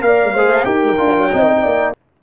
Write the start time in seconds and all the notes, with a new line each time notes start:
0.00 A#3 A#4 D5 F5
0.33 G#4 C5
0.63 D#4 G4 A#4 G5
0.97 D4 F4
1.32 C4 D#4 D#5
1.62 A#3 D5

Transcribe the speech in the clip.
humedad y hasta roedores.